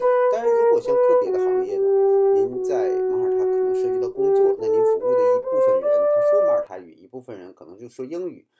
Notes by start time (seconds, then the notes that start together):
0.00 B4
0.41 A#4
0.84 B4
1.25 F#4
1.67 G4
2.51 F#4
4.14 G4
4.58 A4
5.00 B4
5.42 C5
5.82 D5